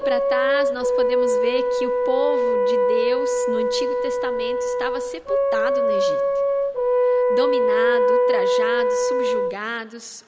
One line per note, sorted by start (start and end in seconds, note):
0.00 0.75 C#5
0.79 5.25 B4
5.25 6.74 C#5
6.74 9.56 B4